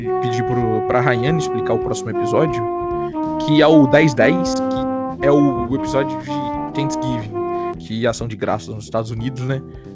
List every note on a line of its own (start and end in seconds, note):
0.00 2.07 F#4
2.07 3.10 F4
3.10 3.62 D#4
3.64 4.15 D4
4.15 5.15 C4
5.15 5.67 F4
5.71 6.23 D#4
6.23 6.71 D4
6.71 7.22 D#4
7.28 7.74 F4